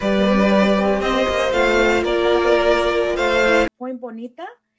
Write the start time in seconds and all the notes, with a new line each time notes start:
0.00 G3 G4 B4 D5
1.00 C4 C5 D#5
1.28 A#3
1.51 A3 F4 F5
2.02 A#3 A#4 D5
3.16 A3 C5 F5
3.46 E4